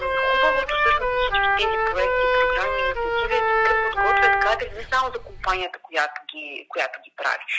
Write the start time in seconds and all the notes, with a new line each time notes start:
0.00 C5
0.67 D5
1.00 B4
1.30 G4
1.60 A4
1.97 B4
2.61 C5
2.95 A#4
3.29 A4
3.95 G4